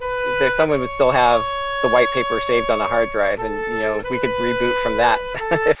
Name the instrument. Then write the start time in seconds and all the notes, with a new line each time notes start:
oboe
0.00 B4
0.68 C#5
3.37 A4
4.03 B4
5.39 A4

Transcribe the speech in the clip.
there someone would still have the white paper saved on a hard drive and you know we could reboot from that if